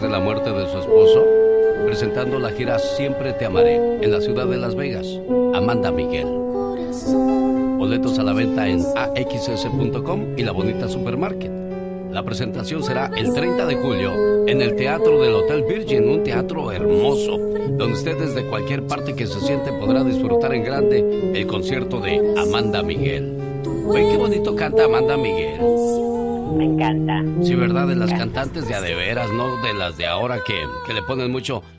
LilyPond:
\new Staff \with { instrumentName = "tuba" } { \time 4/4 \tempo 4 = 68 cis'4 a4 gis4 cis'4 | ais8 gis8 fis4 b2 | c'2 cis'4 cis4 | fis2. b4 |
gis4 a4 gis8 fis8 gis4 | cis2 cis'8 c'8 ais8 gis8 | fis4 gis4 cis4 gis4 | a4 ais4 dis4 f4 | }